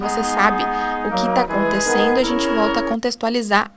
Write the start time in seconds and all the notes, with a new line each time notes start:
0.00 G#3 B3 D#4 G#4
1.09 F#3 A#3 A#4
1.47 E3 G#3 G#4 B4
1.83 D#3 B3
2.19 C#3 E4 A#4
2.25 C#5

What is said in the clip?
você sabe o que está acontecendo, a gente volta a contextualizar